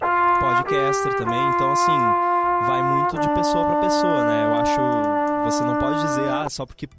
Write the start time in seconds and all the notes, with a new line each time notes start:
0.02 F4
0.65 G4
1.25 F4
3.14 D4